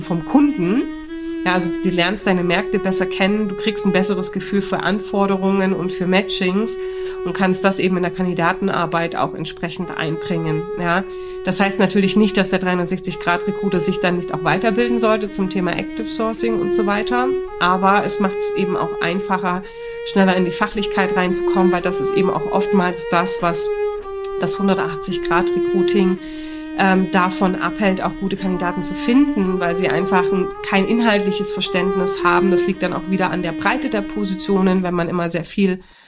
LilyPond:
\new Staff \with { instrumentName = "viola" } { \time 4/4 \tempo 4 = 55 dis'4 e'4 fis'4 gis'4 | fis'1~ | fis'4 gis'4 fis'2 | gis'4 fis'4 dis'4 f'8 fis'8 |
gis'2 ais'4 gis'8 f'8 | g'8 gis'8 ais'8 gis'8 g'4 f'4 | dis'2 d'4 g'4 | gis'4 g'8 f'8 dis'2 | }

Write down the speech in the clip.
vom Kunden. Ja, also du lernst deine Märkte besser kennen, du kriegst ein besseres Gefühl für Anforderungen und für Matchings und kannst das eben in der Kandidatenarbeit auch entsprechend einbringen. Ja, das heißt natürlich nicht, dass der 360-Grad-Recruiter sich dann nicht auch weiterbilden sollte zum Thema Active Sourcing und so weiter. Aber es macht es eben auch einfacher, schneller in die Fachlichkeit reinzukommen, weil das ist eben auch oftmals das, was das 180-Grad-Recruiting ähm, davon abhält, auch gute Kandidaten zu finden, weil sie einfach ein, kein inhaltliches Verständnis haben. Das liegt dann auch wieder an der Breite der Positionen, wenn man immer sehr viel